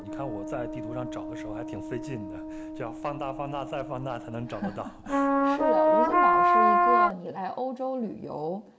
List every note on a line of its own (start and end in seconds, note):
0.00 5.08 D#4
5.08 5.59 C#4
5.59 6.10 D#4
6.11 7.10 F4